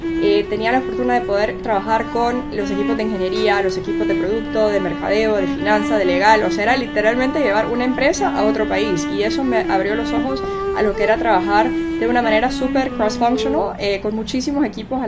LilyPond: \new Staff \with { instrumentName = "viola" } { \time 4/4 \tempo 4 = 140 e'4 fis'2. | d'2 cis'4 fis'4~ | fis'4 e'4 d'2~ | d'8 cis'8 d'4 cis'8 d'8 e'8 cis'8 |
d'2. cis'4 | d'4. e'8 fis'8 e'8 d'4 | g'4. a'8 e'2~ | e'8 d'8 cis'4 b4 a4 | }